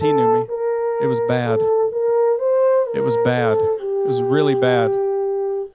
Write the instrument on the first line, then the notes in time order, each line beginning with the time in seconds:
horn
0.00 A4
0.48 A#4
1.44 A4
1.92 A#4
2.39 C5
2.86 A#4
3.34 A4
3.79 G4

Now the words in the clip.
He knew me. It was bad. It was bad. It was really bad.